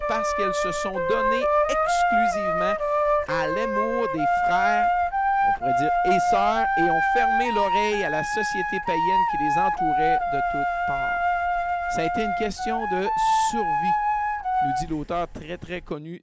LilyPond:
\new Staff \with { instrumentName = "flute" } { \time 4/4 \tempo 4 = 129 d''2 c''4 d''8 dis''8 | f''4 dis''4 d''4 c''4~ | c''4 f''2 g''4 | f''2 g''2 |
ais''4 gis''2 ais''4 | gis''4 fis''4 f''2~ | f''2. fis''8 gis''8 | a''4 gis''2 fis''4 | }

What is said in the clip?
parce qu'elles se sont données exclusivement à l'amour des frères on pourrait dire, et sœurs, et ont fermé l'oreille à la société païenne qui les entourait de toutes parts. Ça a été une question de survie, nous dit l'auteur très très connu